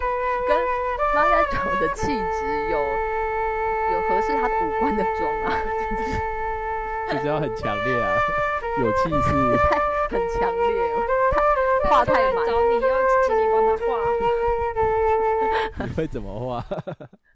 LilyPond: \new Staff \with { instrumentName = "flute" } { \time 4/4 \tempo 4 = 122 b'2 d''4 cis''4 | a'1~ | a'1~ | a'2.~ a'8 d''8~ |
d''4. ais'8 c''8 d''4.~ | d''8 ais'2 c''8 d''8 c''8 | d''8 c''8 ais'4 c''4 a'4 | ais'2 a'2 | }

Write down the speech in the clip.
跟八加九的气质有有合适他的五官的妆啊，就是就是要很强烈啊，有气势， 太很强烈，太画太满。找你要请你帮他画，你会怎么画？